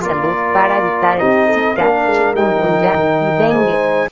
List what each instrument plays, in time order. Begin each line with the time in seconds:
0.00 tuba A#3, trombone F4, horn A#4, trumpet D5
1.17 tuba C4, trombone D#4, horn G4, trumpet D#5
1.46 horn A4
1.76 tuba A#3, trombone D4, horn A#4, trumpet F5
2.05 tuba G#3
2.34 tuba G3, trombone D#4, trumpet G5
2.62 tuba F3
2.94 tuba D#3
3.49 tuba G#3, horn C5, trumpet G#5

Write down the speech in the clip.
Salud para evitar el Zika, chikungunya y dengue.